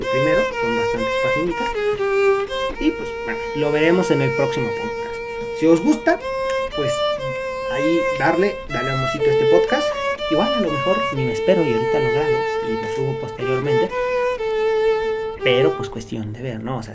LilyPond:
\new Staff \with { instrumentName = "violin" } { \time 4/4 \tempo 4 = 121 c''4 ais'4 c''4 ais'8 gis'8 | g'4 c''8 ais'2~ ais'8~ | ais'1~ | ais'8 c''4 d''4 c''4.~ |
c''4. e''4 a'4 d''8 | cis''8 d''4 cis''4 a'4.~ | a'2. g'8 a'8 | b'4 a'2 g'4 | }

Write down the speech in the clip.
el primero. Son bastantes paginitas. Y pues, bueno, lo veremos en el próximo podcast. Si os gusta, pues ahí darle, darle amorcito a este podcast. Igual a lo mejor ni me espero y ahorita lo grabo y lo subo posteriormente. Pero pues cuestión de ver, ¿no? O sea,